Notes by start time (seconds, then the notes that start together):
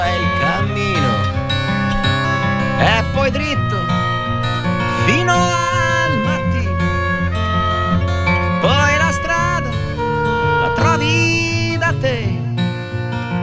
0.00 C#5
0.67 D#5
1.34 C#5
3.32 D#5
4.62 C#5
5.29 C5
6.64 C#5
7.30 D#5
7.99 C#5
9.96 A#4